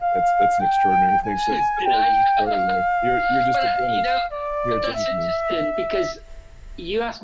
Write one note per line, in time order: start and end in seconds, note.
0.00 0.60 F5
0.60 1.21 G5
1.22 1.84 G#5
1.84 2.45 G5
2.45 4.30 F5
4.30 4.92 D5
4.93 6.16 E5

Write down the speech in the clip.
That's that's an extraordinary thing. So you're you're just but, uh, you know that's interesting because you asked